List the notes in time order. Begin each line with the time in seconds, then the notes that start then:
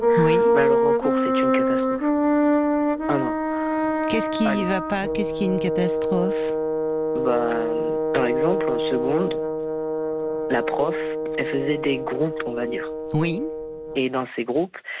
0.00 A#3
1.00 C4
1.99 D4
2.98 D#4
5.01 D#3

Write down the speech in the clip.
Oui. Mais alors en cours, c'est une catastrophe. Ah non. Qu'est-ce qui ne va pas? Qu'est-ce qui est une catastrophe? Bah, par exemple, en seconde, la prof, elle faisait des groupes, on va dire. Oui. Et dans ces groupes,